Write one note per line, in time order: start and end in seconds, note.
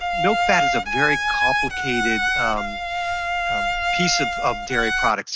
0.00 0.85 F5
0.85 1.69 G#5
1.69 2.55 F#5
2.56 4.69 F5
4.69 5.12 F#5